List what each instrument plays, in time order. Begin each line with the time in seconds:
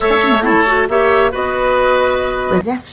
0.00 bassoon A3, clarinet A4, oboe C#5, flute E5
0.42 clarinet E4, oboe A4, flute C#5
0.66 clarinet F#4
0.88 bassoon A#3, clarinet G4, oboe C#5, flute E5
1.31 bassoon B3, clarinet F#4, oboe B4, flute D#5